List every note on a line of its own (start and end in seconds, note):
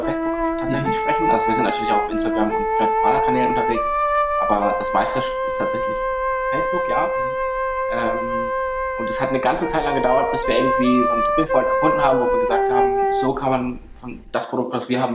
0.01 0.84 E4
0.84 1.66 A4
1.66 2.08 G#4
2.09 2.49 E4
2.49 3.73 A4
3.73 4.56 D5
4.60 9.60 C5
9.61 10.43 A#4
10.43 10.83 C5
10.83 11.45 D5
11.48 12.08 C5
12.08 12.49 B4
12.49 13.32 G4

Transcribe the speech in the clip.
Facebook tatsächlich mhm. sprechen. Also wir sind natürlich auch auf Instagram und vielleicht ein anderen Kanälen unterwegs, aber das meiste ist tatsächlich Facebook, ja. Mhm. Ähm, und es hat eine ganze Zeit lang gedauert, bis wir irgendwie so einen Tipping Point gefunden haben, wo wir gesagt haben, so kann man von das Produkt, was wir haben,